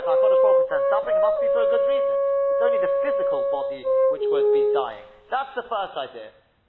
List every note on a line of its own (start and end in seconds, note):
0.00 0.68 C5
0.68 1.03 C#5
1.03 1.36 D#5
1.36 3.80 C#5
3.83 4.17 C5
4.17 4.87 G#4